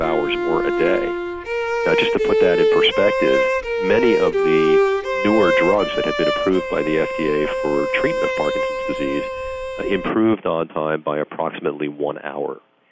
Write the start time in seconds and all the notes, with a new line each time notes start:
0.01 F4
1.45 A#4
2.18 A4
2.90 C5
3.62 A#4
4.32 G4
5.04 C5
5.78 D5
6.52 C5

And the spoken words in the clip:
hours more a day. Now, just to put that in perspective, many of the newer drugs that have been approved by the FDA for treatment of Parkinson's disease improved on time by approximately one hour.